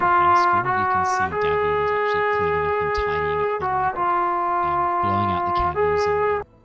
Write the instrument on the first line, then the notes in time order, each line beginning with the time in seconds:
trombone
0.00 F4
0.64 F#4
1.31 G#4
3.61 F#4
3.95 F4
5.75 G#4